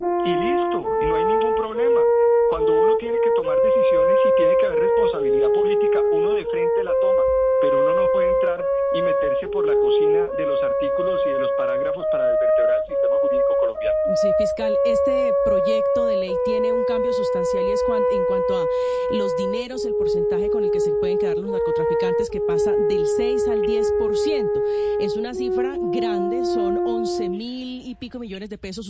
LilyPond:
\new Staff \with { instrumentName = "horn" } { \time 4/4 \tempo 4 = 70 f'4 a'4 ais'4 a'8 ais'8 | c''4. ais'8 gis'4. ais'8 | c''2 cis''4 gis'4 | cis''2 dis''4 cis''4 |
dis''4 cis''2 b'4~ | b'2. gis'4~ | gis'4 ais'4 gis'2~ | gis'4. fis'8 f'2 | }